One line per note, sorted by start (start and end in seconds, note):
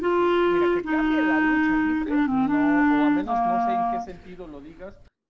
0.00 0.81 F4
0.83 2.05 D#4
2.06 2.27 D4
2.27 2.47 C4
2.47 3.24 D4
3.24 4.05 A#3